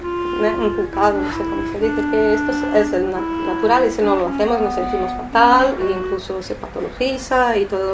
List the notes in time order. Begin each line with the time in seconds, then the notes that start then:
0.00 F4
0.89 E4
1.11 D4
1.31 E4
1.79 D4
3.12 E4
3.97 D4
4.22 C#4
4.43 B3
5.30 C#4
5.76 F#4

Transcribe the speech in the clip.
ne- inculcado, no sé cómo se dice, que esto es, natural y si no lo hacemos nos sentimos fatal e incluso se patologiza y todo